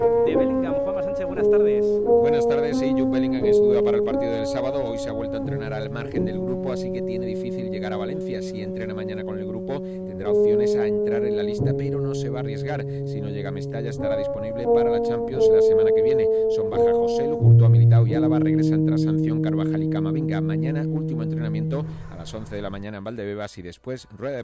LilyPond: \new Staff \with { instrumentName = "tuba" } { \time 4/4 \tempo 4 = 88 ais8 c'8 cis'4 gis4 ais4 | c'4 gis4 cis'2 | cis4 fis2.~ | fis2. gis4~ |
gis4 cis2.~ | cis8 cis'4 ais4 a4.~ | a8 ais4 ais,4 dis4.~ | dis1 | }